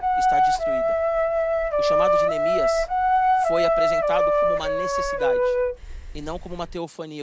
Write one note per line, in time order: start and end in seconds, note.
0.00 0.58 F#5
0.58 1.71 E5
1.71 2.28 D5
2.28 2.86 E5
2.87 3.44 F#5
3.44 4.01 E5
4.01 4.59 D5
4.62 5.18 C#5
5.18 5.76 B4